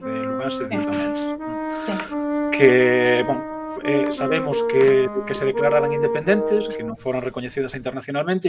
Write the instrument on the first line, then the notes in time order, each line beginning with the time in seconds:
bassoon
0.00 C4
0.71 D4
1.38 D#4
2.09 D4
2.76 D#4
3.82 D4
4.16 C4
4.49 A#3
4.85 G#3
5.52 A#3
6.24 D#3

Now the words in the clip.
de Lugansk e de Donetsk. Sí. Que, bon, eh, sabemos que, que se declararan independentes, que non foron recoñecidas internacionalmente